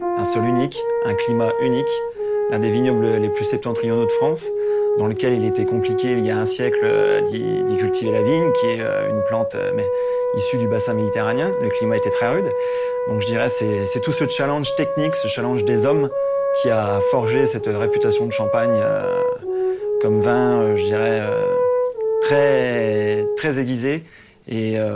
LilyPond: \new Staff \with { instrumentName = "horn" } { \time 4/4 \tempo 4 = 82 f'4 ais'2 gis'4~ | gis'4 ais'4 gis'4 fis'4~ | fis'4 gis'4 fis'4 b'4 | cis''4 b'2.~ |
b'1 | cis''4 gis'4 cis''4 b'8 a'8 | gis'4 cis''4 b'8 fis'8 gis'4~ | gis'4 b'4 a'4 gis'4 | }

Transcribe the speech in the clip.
un sol unique, un climat unique, l'un des vignobles les plus septentrionaux de France dans lequel il était compliqué il y a un siècle euh, d'y cultiver la vigne, qui est euh, une plante euh, mais, issue du bassin méditerranéen. Le climat était très rude. Donc je dirais c'est tout ce challenge technique, ce challenge des hommes qui a forgé cette réputation de Champagne comme vin, je dirais, très, très aiguisé et